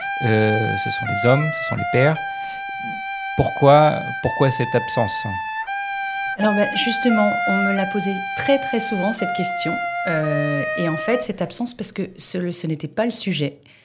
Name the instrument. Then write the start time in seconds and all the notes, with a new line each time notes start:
trumpet
0.00 G5
1.05 F5
1.39 E5
1.76 F5
2.14 G5
4.24 A5
5.66 G5
6.39 G#5
6.73 G5
7.09 F5
7.76 G5
9.18 F5
10.22 D#5